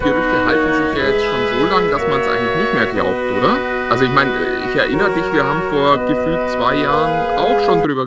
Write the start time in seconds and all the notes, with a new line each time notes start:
0.00 B3 D#4 F#4 B4
0.47 A#3 C#5
0.95 G#3 G#4 B4 E5
1.95 A#3 F#4 C#5
2.93 B3 B4 D#5
4.91 F#3 A#4 C#5
5.90 B3 B4 D#5
6.89 A#3 G#4 F5
7.38 G#3